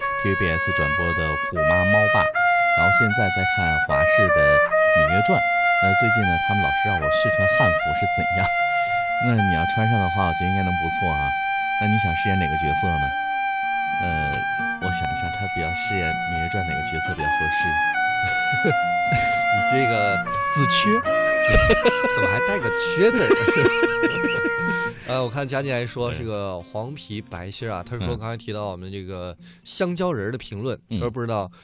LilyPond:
\new Staff \with { instrumentName = "trumpet" } { \time 4/4 \tempo 4 = 77 cis''2 dis''4 f''4 | fis''4 dis''8 d''8 dis''8 f''4. | g''4 dis''4 f''2 | g''1~ |
g''2. fis''4~ | fis''2 gis''4 fis''4 | f''2 cis''4 dis''4 | b'4 ais'2. | }